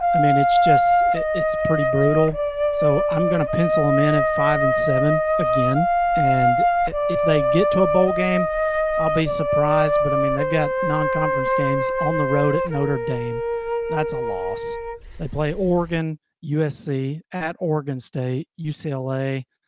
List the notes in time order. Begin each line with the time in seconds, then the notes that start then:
0.00 F5
1.14 D#5
2.32 D5
3.46 D#5
5.73 F5
6.91 D5
8.06 D#5
9.25 D5
10.38 C5
12.69 A#4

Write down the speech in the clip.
I mean, it's just it, it's pretty brutal. So I'm going to pencil them in at five and seven again. And uh, if they get to a bowl game, I'll be surprised. But I mean, they've got non conference games on the road at Notre Dame. That's a loss. They play Oregon, USC, at Oregon State, UCLA,